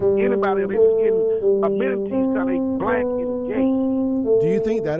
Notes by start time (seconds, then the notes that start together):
0.00 G3
0.73 A3
1.41 G3
2.10 C4
2.85 B3
3.54 C4
4.24 A3